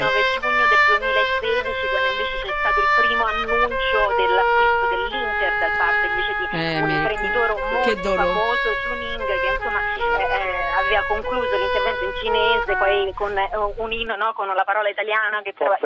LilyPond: \new Staff \with { instrumentName = "oboe" } { \time 4/4 \tempo 4 = 147 c''4 d''4. c''4 b'8 | c''2 d''2 | dis''8 d''8 c''4 ais'2~ | ais'8 gis'2.~ gis'8~ |
gis'8 g'4 gis'4 c''4 cis''8~ | cis''2~ cis''8 c''4 gis'8~ | gis'8 ais'8 b'8 cis''2 b'8~ | b'2 ais'4 fis'4 | }